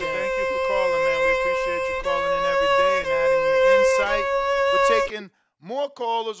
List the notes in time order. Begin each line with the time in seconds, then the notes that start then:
0.00 C5
2.03 C#5
3.04 C5
4.06 C#5